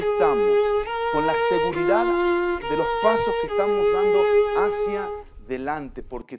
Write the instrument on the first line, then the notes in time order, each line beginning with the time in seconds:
violin
0.00 G#4
0.86 A#4
1.74 F4
2.60 A#4
3.47 G#4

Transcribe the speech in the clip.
estamos, con la seguridad de los pasos que estamos dando hacia delante, porque